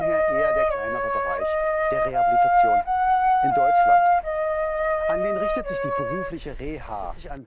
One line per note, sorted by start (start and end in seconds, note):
0.00 0.70 D#5
0.70 1.38 C#5
1.38 2.09 D#5
2.12 2.83 F5
2.84 3.51 F#5
3.51 4.22 F5
4.23 5.63 D#5
5.63 6.34 C#5